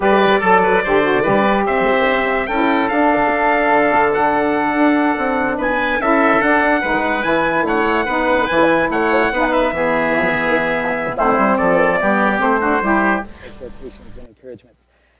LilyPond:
<<
  \new Staff \with { instrumentName = "trumpet" } { \time 4/4 \tempo 4 = 145 d''1 | e''2 g''4 f''4~ | f''2 fis''2~ | fis''4. gis''4 e''4 fis''8~ |
fis''4. gis''4 fis''4.~ | fis''8 gis''4 fis''4. e''4~ | e''2. c''4 | d''2 c''2 | }
  \new Staff \with { instrumentName = "oboe" } { \time 4/4 b'4 a'8 b'8 c''4 b'4 | c''2 a'2~ | a'1~ | a'4. b'4 a'4.~ |
a'8 b'2 cis''4 b'8~ | b'4. cis''4 b'4 gis'8~ | gis'2. e'4 | a'4 g'4. fis'8 g'4 | }
  \new Staff \with { instrumentName = "saxophone" } { \time 4/4 g'4 a'4 g'8 fis'8 g'4~ | g'2 e'4 d'4~ | d'1~ | d'2~ d'8 e'4 d'8~ |
d'8 dis'4 e'2 dis'8~ | dis'8 e'2 dis'4 b8~ | b2. c'4~ | c'4 b4 c'8 d'8 e'4 | }
  \new Staff \with { instrumentName = "bassoon" } { \time 4/4 g4 fis4 d4 g4 | c'2 cis'4 d'4~ | d'4 d2~ d8 d'8~ | d'8 c'4 b4 cis'4 d'8~ |
d'8 gis4 e4 a4 b8~ | b8 e4 a4 b4 e8~ | e2. a8 g8 | f4 g4 a4 g4 | }
>>